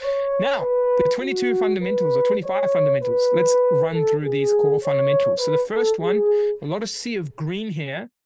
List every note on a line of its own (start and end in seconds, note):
0.00 0.59 C#5
0.59 1.19 B4
1.19 1.79 F#4
1.81 2.41 B4
2.42 3.01 C#5
3.01 3.91 B4
3.91 4.21 A4
4.22 4.82 G#4
4.82 5.38 C#5
5.38 5.68 B4
5.72 5.99 A4
5.99 6.59 G#4